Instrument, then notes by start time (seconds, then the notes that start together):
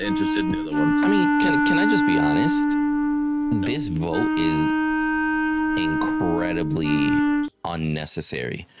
clarinet
0.00 D#4
0.68 D4
4.09 D#4
6.81 D4